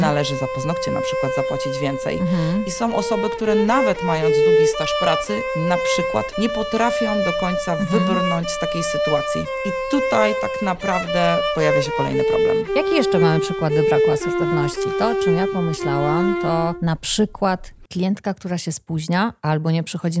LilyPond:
\new Staff \with { instrumentName = "violin" } { \time 4/4 \tempo 4 = 114 c''1~ | c''4. ais'4 a'8 c''8 ais'8 | a'4 d''4 c''2 | d''2. cis''4 |
d''2 c''2~ | c''8 d''16 e''16 d''4 c''8 ais'8 a'4 | g'2 a'4 f'4 | g'2 f'2 | }